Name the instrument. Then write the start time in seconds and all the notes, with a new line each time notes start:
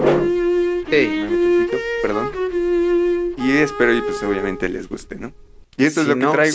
viola
0.00 F4
0.87 D#4
1.28 F4
1.69 A#4
2.12 G#4
2.33 F#4
2.50 F4
3.39 G#4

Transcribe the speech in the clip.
Ey, Tomarme tantito, perdón. Y espero y pues obviamente les guste, ¿no? Y esto si es lo no, que traigo.